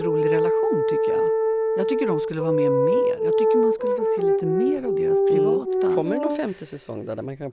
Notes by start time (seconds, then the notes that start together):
0.00 A4
2.37 B4
3.17 A4
3.80 B4
3.98 A4
4.18 G4
4.38 F#4
4.83 G4
5.62 F#4
6.03 D4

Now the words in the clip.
rolig relation tycker jag. Jag tycker de skulle vara med mer. Jag tycker man skulle få se lite mer av deras mm. privata... Mm. Kommer det någon femte säsong där, man kan